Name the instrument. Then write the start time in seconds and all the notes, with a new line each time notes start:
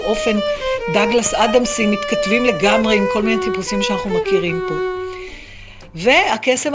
violin
0.00 D#5
0.36 D5
0.60 C5
0.79 A#4
1.21 D#5
1.63 D5
2.63 C5
2.83 B4
3.22 F#4
3.66 B4
4.09 A4
4.24 G4
4.48 F#4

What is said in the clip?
אופן דאגלס אדמסים מתכתבים לגמרי עם כל מיני טיפוסים שאנחנו מכירים פה. והקסם